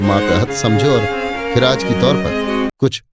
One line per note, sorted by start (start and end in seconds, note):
0.00 0.44 G#3
0.00 0.45 D#4
0.00 0.45 C5
0.00 0.47 F#5
0.44 0.89 C#3
0.44 2.24 C#4
0.44 1.34 G#4
0.44 1.81 F5
0.90 1.10 C#4
1.10 1.32 C4
1.34 1.58 A#3
1.34 2.23 A#4
1.59 1.81 G#3
1.81 2.25 F#3
1.81 2.70 D#5
2.25 2.70 G#3
2.25 2.70 C4
2.25 2.47 G#4
2.47 2.69 F#4